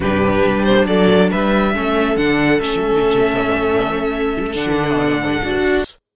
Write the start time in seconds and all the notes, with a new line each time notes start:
0.00 G2 D4 G4 B4
0.44 G3
0.63 C5
0.86 F#3 A4 D5
1.30 G3 B4 E5
1.74 A3 C#4 A4
2.16 D3 D4 F#5
2.60 A3 C#4 E5
4.55 D3 D4 F#5
5.42 D4 F#4